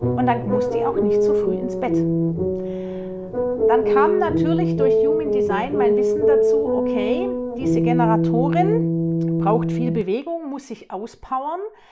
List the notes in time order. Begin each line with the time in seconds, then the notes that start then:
0.01 B2
0.49 B3
0.70 A#3
0.96 G#3
1.43 F#3
1.87 E3
2.37 F#3
3.33 B3
3.59 A3
3.81 G#3
4.29 E3
4.77 A3
5.24 G#3
5.46 F#3
5.71 G#3
6.20 A3
6.65 B3
7.61 E3